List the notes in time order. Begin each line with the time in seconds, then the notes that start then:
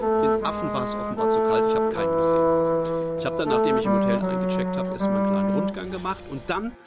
0.00 A3
0.40 G#3
1.16 A3
1.94 E3
3.44 A3
3.83 G3
4.20 F#3
4.98 G3